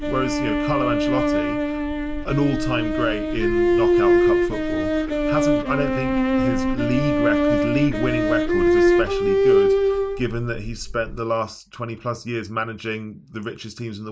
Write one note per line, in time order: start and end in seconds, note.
0.00 2.26 D4
2.28 3.39 D#4
3.39 4.51 F4
4.51 5.07 D#4
5.08 5.64 D4
5.64 6.77 C4
6.77 7.90 D4
7.92 8.48 D#4
8.48 9.05 F4
9.06 10.19 G4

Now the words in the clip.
Whereas, you know, Carlo Ancelotti, an all-time great in knockout and cup football, hasn't. I don't think his league rec- his league winning record is especially good, given that he's spent the last twenty plus years managing the richest teams in the